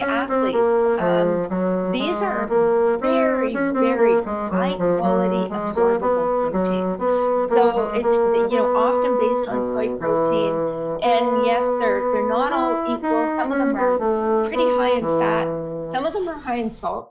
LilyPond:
\new Staff \with { instrumentName = "bassoon" } { \time 4/4 \tempo 4 = 120 cis'8 c'8 ais4 f4 fis4 | gis4 ais4 c'4 cis'8 c'8 | ais8 gis8 fis8 f8 fis4 gis8 ais8 | b4 fis4 b4 ais8 gis8 |
ais4 b2 b,4 | e2 b2~ | b4 e'4 dis'4 cis'8 b8 | a4 b4 e2 | }